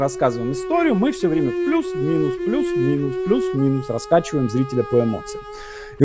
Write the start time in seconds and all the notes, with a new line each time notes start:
0.00 F#4
1.19 F4
1.80 F#4
2.37 F4
2.98 F#4
3.58 G#4